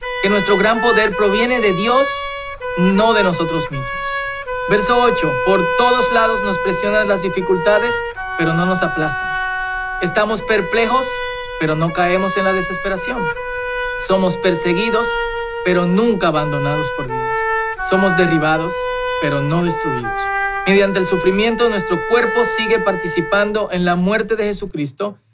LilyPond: \new Staff \with { instrumentName = "oboe" } { \time 4/4 \tempo 4 = 81 b'4 a'8 b'8 cis''4. b'8 | ais'8 b'8 cis''4 b'2~ | b'2 ais'4 fis'4~ | fis'2 b'2 |
cis''4. b'16 ais'16 b'4 ais'4~ | ais'2 b'4 a'4 | fis'4 b'4. a'8 g'4 | b'4 a'2. | }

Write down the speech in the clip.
que nuestro gran poder proviene de Dios, no de nosotros mismos. Verso 8. Por todos lados nos presionan las dificultades, pero no nos aplastan. Estamos perplejos, pero no caemos en la desesperación. Somos perseguidos, pero nunca abandonados por Dios. Somos derribados, pero no destruidos. Mediante el sufrimiento, nuestro cuerpo sigue participando en la muerte de Jesucristo